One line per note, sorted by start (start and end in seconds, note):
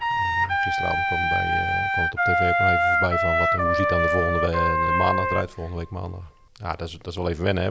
0.00 0.48 A#5
0.48 2.15 G5
2.16 3.10 F5
3.10 3.57 E5
3.57 4.53 D5
4.53 5.48 C5